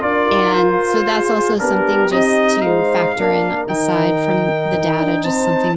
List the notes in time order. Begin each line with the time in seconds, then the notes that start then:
0.00 D4 F4 A#4 D5
0.29 D#4
0.52 F4 C5
1.06 G#4
1.57 B3 D4 G4 A#4
2.11 C4 D#4 D#5
2.61 G#3 C5 F5
3.15 A#3 D4 A#4
3.66 D#3 D#4 G5
4.73 D#4
4.98 D4
5.23 C4 C5 A5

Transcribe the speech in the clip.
and so that's also something just to factor in aside from the data, just something